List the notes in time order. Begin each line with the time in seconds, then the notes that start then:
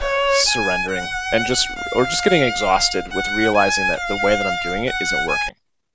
0.01 C#5
0.45 G#5
0.88 F#5
1.75 F5
3.10 F#5
3.54 G#5
3.95 F5
4.86 F#5
5.28 G#5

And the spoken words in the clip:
surrendering and just or just getting exhausted with realizing that the way that I'm doing it isn't working.